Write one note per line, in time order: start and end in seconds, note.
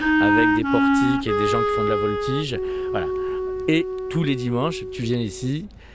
0.00 0.61 D#4
0.61 1.22 C#4
1.25 2.45 G#4
2.45 5.50 F#4